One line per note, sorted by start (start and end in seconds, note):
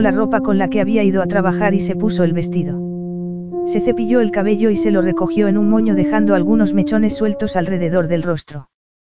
0.00 1.17 C4
1.17 3.51 F3
3.51 4.69 F4
4.72 5.87 E4
5.87 7.05 D4
7.07 8.25 C#4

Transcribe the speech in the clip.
la ropa con la que había ido a trabajar y se puso el vestido. Se cepilló el cabello y se lo recogió en un moño dejando algunos mechones sueltos alrededor del rostro.